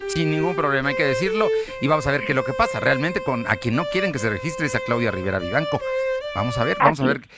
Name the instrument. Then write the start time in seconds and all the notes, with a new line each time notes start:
violin
0.00 G4
0.83 C5
1.24 A4
1.66 C5
3.71 D5
4.14 C5
5.39 D5
5.80 C5
6.21 D5